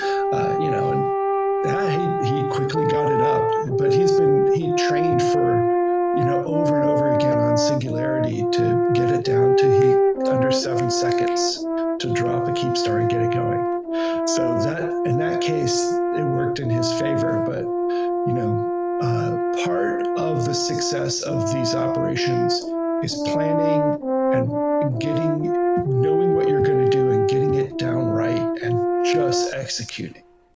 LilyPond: \new Staff \with { instrumentName = "horn" } { \time 4/4 \tempo 4 = 65 g'2. a'4 | g'4 f'2 d'4~ | d'8 dis'8 f'4 g'4 c'8 f'8~ | f'8 e'8 f'2 e'4 |
f'2 e'4 f'4~ | f'2. e'4 | f'8 e'8 d'4 c'8 d'8 e'8 f'8 | g'2 e'4 f'4 | }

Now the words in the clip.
uh, you know, and yeah, he he quickly got it up, but he's been he trained for you know over and over again on singularity to get it down to he under seven seconds to drop a Keepstar and get it going. So that in that case, it worked in his favor. But you know, uh, part of the success of these operations is planning and getting knowing what you're going to do and getting it down right and just executing.